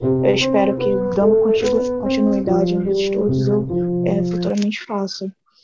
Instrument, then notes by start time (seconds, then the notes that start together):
tuba
0.01 C3
0.40 C4
0.79 B3
1.20 A3
1.62 B3
2.03 C4
2.46 F3
2.85 G3
3.28 C3
3.69 F3